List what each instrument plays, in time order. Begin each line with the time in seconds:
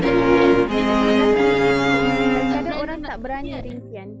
0.00 cello A#2, viola C#4, violin F4 A#4
0.67 cello G#3, viola C4, violin G#4 D#5
1.35 cello C#3, viola C#4, violin F5
1.99 viola C4